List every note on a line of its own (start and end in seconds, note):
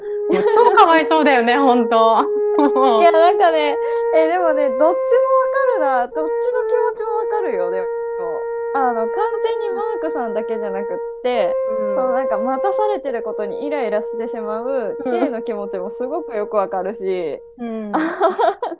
0.00 0.87 G#4
0.87 2.15 A#4
2.15 3.45 G#4
3.45 4.32 A#4
4.35 6.09 C5
6.11 6.52 A#4
6.52 6.95 A4
6.95 11.30 A#4
11.32 13.03 C5
13.03 17.60 A#4